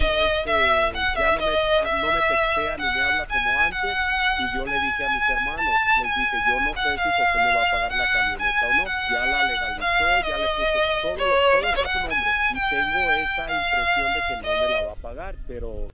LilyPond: \new Staff \with { instrumentName = "violin" } { \time 4/4 \tempo 4 = 129 dis''4 e''4 fis''8 e''8 dis''4 | e''2 fis''4 gis''4 | fis''2 gis''2 | a''4 gis''4. fis''8 f''4~ |
f''4 fis''4 gis''4 fis''4~ | fis''4 f''4 dis''2 | cis''4 f''16 cis''16 fis''8 gis''4 g''4~ | g''4 f''2 dis''4 | }